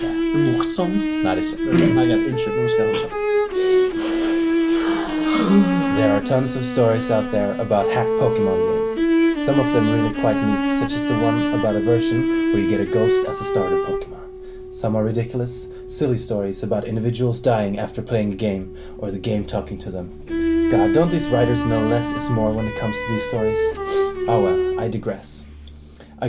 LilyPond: \new Staff \with { instrumentName = "viola" } { \time 4/4 \tempo 4 = 77 e'4 dis'4 e'4 a'4 | gis'8 fis'8 e'4. dis'8 cis'4 | b2 a4. e'8 | d'4 cis'4 d'4 e'4~ |
e'8 fis'8 g'4 fis'2~ | fis'1~ | fis'2 e'4 d'4~ | d'4 b'4 a'8 g'8 fis'4 | }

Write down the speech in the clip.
Morsom. Nei, det er ikke. Nei, greit. Unnskyld, nå skal jeg holde kjeft. There are tons of stories out there about hacked Pokemon games. Some of them really quite neat, such as the one about a version where you get a ghost as a starter Pokemon. Some are ridiculous, silly stories about individuals dying after playing a game or the game talking to them. God, don't these writers know less is more when it comes to these stories? Oh well, I digress. I